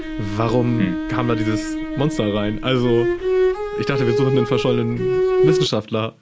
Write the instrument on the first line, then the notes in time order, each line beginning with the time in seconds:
viola
0.00 D#4
2.83 F4
3.20 F#4
3.54 G#4
4.97 F#4